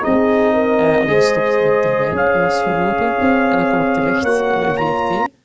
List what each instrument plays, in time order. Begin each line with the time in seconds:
0.00 tuba C4, trombone D#4, horn G#4, trumpet D#5
0.53 horn A#4
1.06 tuba G#3, trombone G#4, horn C5
2.11 tuba C#4, horn C#5, trumpet F5
3.20 tuba C4
4.22 tuba A#3, trombone F#4, trumpet F#5
4.77 trombone F4, trumpet A#5